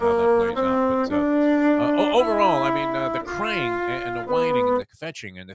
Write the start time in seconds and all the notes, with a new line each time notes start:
0.00 A#3
0.55 C4
1.09 D4
2.17 E4
3.26 F4
4.26 B3